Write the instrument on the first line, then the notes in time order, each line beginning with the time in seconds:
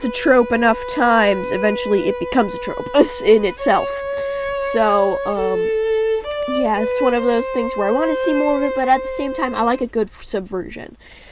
violin
0.00 B4
3.57 C#5
5.35 A4
6.23 D5
6.74 B4
7.15 C5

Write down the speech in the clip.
the trope enough times, eventually it becomes a trope in itself. So, um, yeah, it's one of those things where I want to see more of it, but at the same time, I like a good subversion.